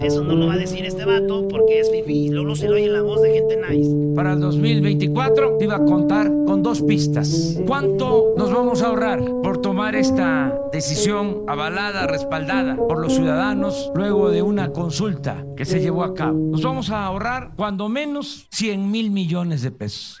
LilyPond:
\new Staff \with { instrumentName = "tuba" } { \time 4/4 \tempo 4 = 115 d8 e8 fis4 g4 a4 | d4 gis4 a4 d4~ | d2 a4 d'4~ | d'4 d4 e8 fis8 g8 a8 |
b2. c'4 | cis'4 gis2 cis'4 | c'8 ais8 c'4 cis'4 gis4 | cis2 fis4 dis4 | }